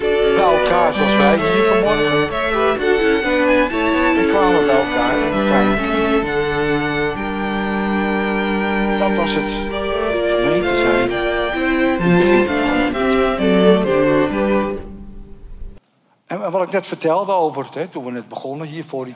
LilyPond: <<
  \new Staff \with { instrumentName = "violin" } { \time 4/4 \tempo 4 = 130 d''2 g''4 e''4 | fis''4 e''4 fis''4. gis''8 | a''4~ a''16 fis''2~ fis''16 e''8~ | e''4. fis''2 g''8~ |
g''1~ | g''4 d''2 f''4 | g''2 a''4 f''4 | e''4 d''4 c''4 b'4 | }
  \new Staff \with { instrumentName = "violin" } { \time 4/4 a'4 b'8 cis''8 d''4 cis''4 | d''4 cis''8 b'8 a'4 b'4 | cis''4 a'4. b'4.~ | b'8 a'2. ais'8~ |
ais'1~ | ais'2. c''4 | d''4 c''2. | g'4 a'4 g'8 fis'8 g'4 | }
  \new Staff \with { instrumentName = "viola" } { \time 4/4 fis'2 b'4 a'4~ | a'4. g'8 fis'8 e'8 d'4 | e'4. d'2~ d'8~ | d'8 cis'4 d'2~ d'8~ |
d'1~ | d'4 g'4 f'2~ | f'4 e'4 f'4 d'4 | c'4. a8 d'2 | }
  \new Staff \with { instrumentName = "cello" } { \time 4/4 d'8 cis'8 b4 g4 a4 | d4 a4 d'8 cis'8 b4 | a8 b8 cis'8 d'8 cis'8 b8 a8 g8~ | g8 a4 d2 g8~ |
g1~ | g4. a8 ais4 a4 | ais4 c'4 f8 g8 a8 b8 | c'4 fis4 d4 g4 | }
>>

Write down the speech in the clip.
bij elkaar zoals wij hier vanmorgen. En kwamen bij elkaar in een kleine kring. Dat was het gemeente zijn in het begin, handelingen 2. En wat ik net vertelde over het, hè, toen we net begonnen hier voor die